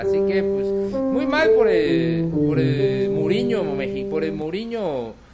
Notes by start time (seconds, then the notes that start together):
0.01 G3
0.91 C4
1.42 A3
1.85 E3
2.32 D3
2.53 C3
2.77 G3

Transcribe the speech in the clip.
Así que pues muy mal por el por el Muriño, por el Muriño